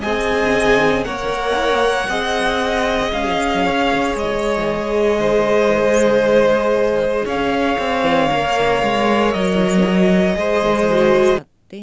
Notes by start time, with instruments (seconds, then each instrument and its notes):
0.00 cello C4, viola G#4, violin D#5 G#5
1.04 cello A#3, viola A#4, violin C#5 F#5
2.08 cello C4, viola G#4, violin D#5
3.12 cello C#4, violin F5
3.65 violin C#5
4.14 cello G#3, violin D#5
5.19 violin C5
7.25 cello C#4, violin C#5 F5
7.78 cello C4
8.30 cello A#3, viola A#4
8.82 cello G#3
9.33 cello F#3, violin D#5
10.34 cello G#3, viola G#4, violin C5
10.90 viola F#4